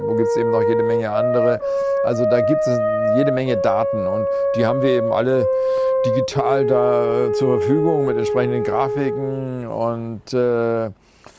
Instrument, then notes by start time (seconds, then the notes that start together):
horn
0.00 A#4
1.06 D#5
1.59 C#5
2.11 D#5
3.44 C#5
5.29 C5
6.32 G#4